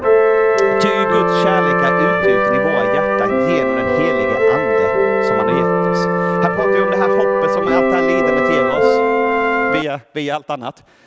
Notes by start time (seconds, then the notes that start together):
0.00 A3 A4 C5 E5
0.55 G3
1.08 F3 D5
2.21 G3 G4 B4
3.28 C4 C5 E5
3.85 B3
4.37 A3 A4
4.93 G3
5.46 F3 D5
6.55 G3 G4 B4
7.66 C4 C5 E5
8.19 B3
8.74 A3 C4 F5